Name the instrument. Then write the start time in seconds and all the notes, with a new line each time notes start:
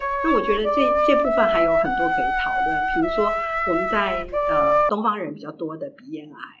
flute
0.00 C#5
0.63 D5
1.24 E5
1.83 F#5
3.02 E5
4.32 D5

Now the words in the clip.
那我觉得这这部分还有很多可以讨论，比如说我们在呃东方人比较多的鼻咽癌。